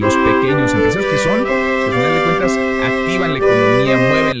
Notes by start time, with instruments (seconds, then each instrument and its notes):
0.00 tuba C4, clarinet E4, viola G4, trumpet C5
0.45 tuba B3, clarinet D4, trumpet D5
0.74 viola A4
0.95 tuba G3, clarinet G4, viola B4
1.44 tuba C4, viola C5, trumpet E5
1.91 tuba B3, viola D5, trumpet F5
2.41 tuba C4, viola C5, trumpet E5
3.40 tuba G3, viola B4, trumpet D5
3.85 tuba C4, viola C5, trumpet D#5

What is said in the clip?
los pequeños empresarios, que son los que a final de cuentas activan la economía, mueven